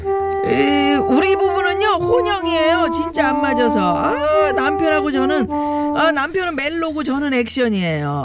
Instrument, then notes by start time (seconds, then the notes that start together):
saxophone
0.00 G4
1.94 F4
2.35 E4
3.11 D4
4.29 G4
5.08 F#4
5.45 D4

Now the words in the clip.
에, 우리 부부는요, 혼영이에요. 진짜 안 맞아서. 아, 남편하고 저는, 아, 남편은 멜로고 저는 액션이에요.